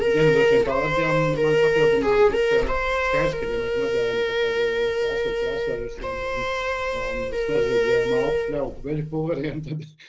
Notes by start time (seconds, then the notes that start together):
0.00 A#4
0.69 C5
1.36 A#4
2.02 G#4
2.33 A#4
2.68 C5
3.32 A#4
6.02 C5
7.32 A#4